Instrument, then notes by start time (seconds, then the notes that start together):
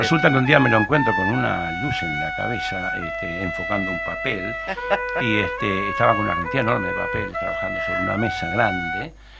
trumpet
0.00 F#5
0.44 G#5
0.92 A5
1.32 F#5
3.01 E5
4.75 B4
5.57 C#5
6.44 B4
7.33 E5
8.17 F#5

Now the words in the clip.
Resulta que un día me lo encuentro con una luz en la cabeza, este, enfocando un papel, y este, estaba con una cantidad enorme de papeles, trabajando sobre una mesa grande,